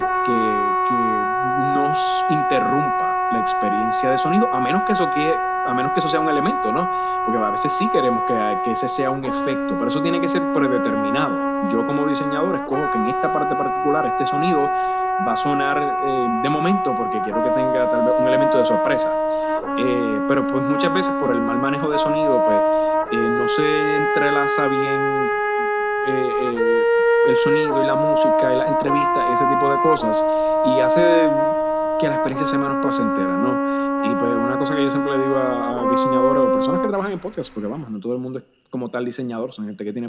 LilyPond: \new Staff \with { instrumentName = "trombone" } { \time 4/4 \tempo 4 = 52 fis'1~ | fis'1 | cis'2. fis'4~ | fis'2. dis'4~ |
dis'4 cis'2 dis'4 | gis'2. ais'4 | dis'4 f'4 dis'2 | cis'2. c'4 | }